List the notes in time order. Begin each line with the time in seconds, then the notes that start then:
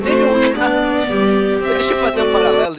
0.00 A3 C4 F#4 C5
0.30 E4
0.53 B3 D4 D5
1.08 G3 G4
1.59 C4 E5
2.13 A3 F#4 D5